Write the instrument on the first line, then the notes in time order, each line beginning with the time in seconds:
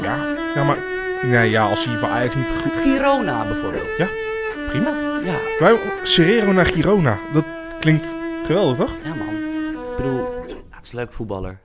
cello
0.00 D4
0.36 E4
0.75 F#4
1.51 E4
1.86 D4
2.26 E4
2.98 D4
3.77 A4
4.53 D4
5.24 A4
5.65 G4
5.98 F#4
6.76 E4
9.01 D#4
9.74 B3